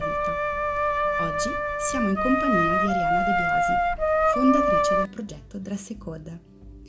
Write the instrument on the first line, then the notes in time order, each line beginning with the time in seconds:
flute
0.00 D5
2.15 D#5
2.87 F5
3.98 D#5
4.32 D5